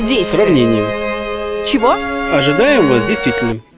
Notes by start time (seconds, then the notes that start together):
0.00 G#3 G#4 C5 D#5
1.77 C#4 C#5 F5
2.65 G#3 A#4 F#5
3.12 A#3